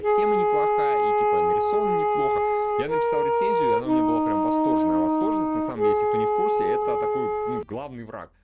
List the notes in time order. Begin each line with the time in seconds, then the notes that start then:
0.00 G#4
2.86 A#4
3.81 D#4
5.75 G#4